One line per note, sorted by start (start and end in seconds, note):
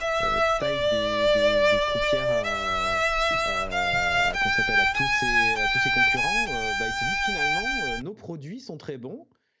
0.00 0.60 E5
0.60 2.43 D5
2.43 3.67 E5
3.71 4.33 F5
4.34 4.94 G5
4.94 5.55 G#5
5.55 6.17 G5
6.17 6.46 G#5
6.46 8.01 G5